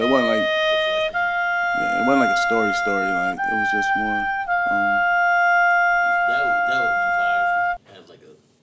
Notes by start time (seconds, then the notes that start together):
0.00 D#5
1.12 F5
3.35 G5
4.46 F5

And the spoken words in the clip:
it wasn't like Deflecting. Yeah, it wasn't like a story story. Like it was just more. Um, That would that would have been fire if he had like a